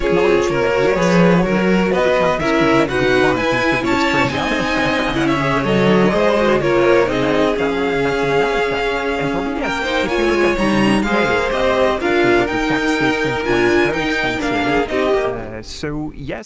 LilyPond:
<<
  \new Staff \with { instrumentName = "violin" } { \time 4/4 \tempo 4 = 125 cis''1 | dis''4 e''4 fis''4 gis''4 | a''4 gis''4.~ gis''16 fis''16 e''8. dis''16~ | dis''4.~ dis''16 cis''4 dis''4 f''16~ |
f''1 | g''4 gis''4 ais''4 f''4 | dis''4 f''4 g''2 | gis''4 g''4 f''4 dis''4 | }
  \new Staff \with { instrumentName = "violin" } { \time 4/4 gis'4 ais'4 b'4 ais'4 | b'4 ais'4 b'2 | cis''4 dis''2 cis''4~ | cis''8. c''4 ais'4 gis'4~ gis'16~ |
gis'1 | ais'8 c''8 cis''2 c''4~ | c''4 ais'2.~ | ais'2~ ais'8 gis'8 g'4 | }
  \new Staff \with { instrumentName = "viola" } { \time 4/4 f'4. fis'8 gis'4 fis'4~ | fis'4 e'4 fis'4 e'4~ | e'4 dis'4.~ dis'16 e'8 gis'8 a'16~ | a'8. gis'8 fis'8 f'4 dis'4 cis'16~ |
cis'1~ | cis'8 dis'8 f'4 dis'4 gis'4 | g'4 f'4 dis'2 | f'4 dis'4 d'4 dis'8 g'8 | }
  \new Staff \with { instrumentName = "cello" } { \time 4/4 cis'8 c'8 ais4 f4 fis4 | b4 cis'4 dis'4 e'4 | cis'4 c'4.~ c'16 cis'4 fis16~ | fis8. gis4 ais4 c'4 cis'16~ |
cis'1 | ais4. gis8 g4 gis8 ais8 | c'4 d'4 dis'2 | d'4 dis'4 ais4 c'8 ais8 | }
>>